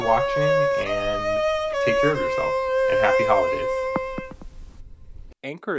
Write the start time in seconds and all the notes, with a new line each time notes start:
0.00 C#5
0.85 D#5
1.73 C#5
2.14 C5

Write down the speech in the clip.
watching and take care of yourself and happy holidays. Anchor